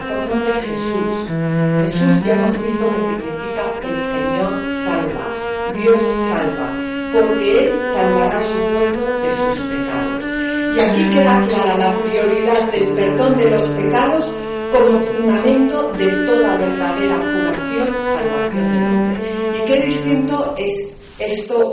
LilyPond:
\new Staff \with { instrumentName = "cello" } { \time 4/4 \tempo 4 = 94 c'8 ais8 gis4 e4 f8 g8 | gis4 ais4 c'4 cis'4 | ais4 gis4 cis'2 | b4 a4 b4 cis'4 |
d'4 g4 a2 | d2 a2~ | a4 d'4 cis'4 d'8 cis'8 | b8 a8 g4 a4 d4 | }